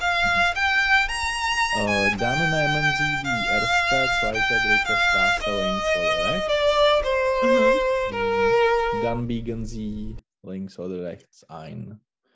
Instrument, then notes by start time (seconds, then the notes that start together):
violin
0.00 F5
0.55 G5
1.08 A#5
1.87 G#5
2.18 G5
3.24 F5
4.33 G5
4.85 F5
5.40 D#5
6.48 D5
7.03 C5
8.11 A#4